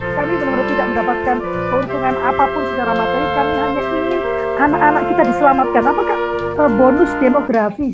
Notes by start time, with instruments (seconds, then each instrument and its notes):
0.00 bassoon F3, clarinet F4, oboe A4, flute C5
0.47 bassoon G3
0.96 bassoon A3
1.39 bassoon F3, oboe B4, flute D5
1.85 bassoon C4, clarinet G4, oboe C5, flute E5
2.80 bassoon F3, clarinet A4, flute F5
3.29 bassoon A3
3.72 bassoon C4, clarinet G4, flute E5
4.21 bassoon A#3
4.67 bassoon A3, clarinet F4, flute F5
5.15 bassoon F3
5.61 bassoon A#3, oboe A#4, flute D5
6.55 clarinet D4, oboe F4, flute A#4
7.04 bassoon G#3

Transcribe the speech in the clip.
Kami benar-benar tidak mendapatkan keuntungan apa pun secara materi. Kami hanya ingin anak-anak kita diselamatkan. Apakah uh, bonus demografis